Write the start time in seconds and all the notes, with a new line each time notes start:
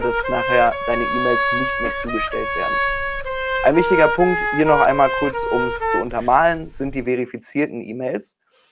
0.00 A#4
0.23 C5
0.70 C#5
2.07 D#5
2.30 C#5
3.24 C5
3.73 A#4
4.18 G#4
4.64 A#4
4.86 C5
5.33 A#4
5.80 A4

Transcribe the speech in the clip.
dass nachher deine E-Mails nicht mehr zugestellt werden. Ein wichtiger Punkt hier noch einmal kurz, um es zu untermalen, sind die verifizierten E-Mails.